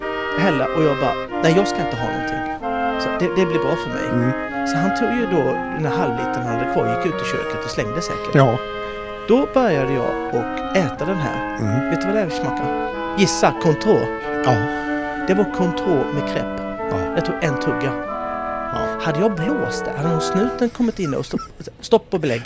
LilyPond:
<<
  \new Staff \with { instrumentName = "flute" } { \time 4/4 \tempo 4 = 93 dis''2 f''4 g''4 | f''8 dis''8 cis''4 dis''4 f''4 | gis''4 fis''4 f''4 dis''4~ | dis''2. fis''4~ |
fis''4 gis''4 e''4 fis''4 | gis''4 cis''4 fis''2~ | fis''4 e''2 d''4~ | d''4 cis''4 b'8 a'8 g'4 | }
  \new Staff \with { instrumentName = "oboe" } { \time 4/4 ais'4 c''4 ais'2 | c''4 ais'4. gis'4.~ | gis'4 ais'4 gis'8 cis''4. | c''2. cis''4 |
dis''4 c''4 gis'4 b'4~ | b'4 a'2. | b'2 a'8 g'8 fis'4 | e'2 fis'4 e'4 | }
  \new Staff \with { instrumentName = "clarinet" } { \time 4/4 g'2 f'4 dis'4 | c'4 f'4 dis'4 cis'4~ | cis'8 c'8 cis'8 dis'8 f'8 gis'8 ais'4 | gis'2. fis'8 e'8 |
dis'8 cis'8 dis'4 cis'4 d'4 | e'2 d'2~ | d'2 cis'4 d'4 | b4 a4 fis4 b4 | }
  \new Staff \with { instrumentName = "bassoon" } { \time 4/4 dis'8 d'8 c'4 d'4 dis'4 | a4 ais4 c'4 cis'4 | f4 ais8 c'8 cis'8 f8 fis8 dis8 | gis2. ais4 |
c'4 gis4 cis'4 b8 a8 | gis4 a4 d4 d'8 cis'8 | b8 a8 g4 a4 b4 | gis4 a4 dis4 e4 | }
>>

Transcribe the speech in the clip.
hälla och jag bara, nej jag ska inte ha någonting. Så det, det blir bra för mig. Så han tog ju då den här halvlitern han hade kvar, gick ut i köket och slängde säkert. Ja. Då började jag och äta den här. Mm. Vet du vad det är smakar? Gissa, Cointreau. Ja. Det var Cointreau med crepe. Ja. Jag tog en tugga. Ja. Hade jag blåst det, hade nog snuten kommit in och stopp, stopp och belägg.